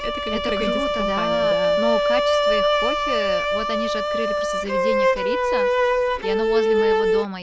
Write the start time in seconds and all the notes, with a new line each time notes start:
0.00 D5
4.68 C5
5.16 B4
6.22 A4